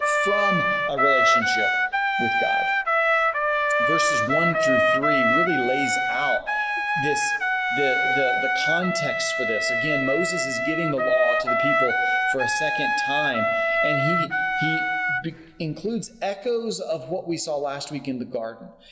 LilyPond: \new Staff \with { instrumentName = "trumpet" } { \time 4/4 \tempo 4 = 126 d''2 e''4 fis''4 | g''2 e''4 d''4~ | d''4 e''8 dis''4 e''4 fis''8~ | fis''4. gis''2 fis''8~ |
fis''2~ fis''8 e''4.~ | e''2. dis''4 | e''4 fis''4 gis''2 | e''2 fis''2 | }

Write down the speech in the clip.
from a relationship with God. Verses 1 through 3 really lays out this the, the, the context for this. Again, Moses is giving the law to the people for a second time, and he, he be, includes echoes of what we saw last week in the garden.